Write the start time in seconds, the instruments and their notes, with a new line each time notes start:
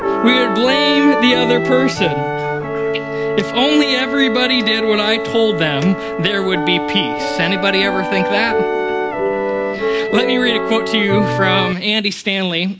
0.00 tuba G3, trombone C#4, horn E4, trumpet A4
0.63 tuba F#3, trombone D4, horn A4, trumpet D5
1.28 tuba E3, horn G4, trumpet E5
1.64 trombone C#4
1.94 tuba D3, trombone D4, horn A4, trumpet F#5
2.61 tuba A3, trombone C#4, trumpet E5
6.50 tuba D4, trombone D4, trumpet F#5
7.18 tuba C#4
7.80 tuba B3, horn B4, trumpet G5
8.48 tuba A3, horn F#4, trumpet F#5
9.11 tuba G3, horn B4, trumpet E5
9.77 tuba A3, trombone C#4, horn A4
10.09 tuba G3, trombone B3
10.42 tuba F#3, trombone C#4
11.06 tuba B2, trombone D4, trumpet D5
11.40 horn G#4